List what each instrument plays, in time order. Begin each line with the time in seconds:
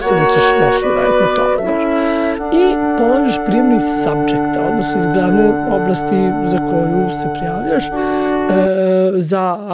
0.00 bassoon A#3, clarinet F#4, oboe C#5, flute F#5
0.81 bassoon B3, oboe B4, flute D5
1.56 bassoon C#4, clarinet E4, oboe A4, flute E5
2.37 bassoon D4, clarinet D4, flute F#5
3.95 bassoon D3
7.89 bassoon D4, clarinet F#4